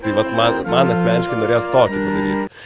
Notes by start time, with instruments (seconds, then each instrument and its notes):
0.00 cello C4, clarinet E4 G5, saxophone C5
0.34 saxophone A#4
0.63 cello F3, clarinet F4 F5, saxophone A4
1.25 cello A#3, saxophone D5
1.85 cello G3, clarinet D4 A#5, saxophone A#4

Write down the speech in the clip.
Tai vat, man, man asmeniškai norės tokį padaryti.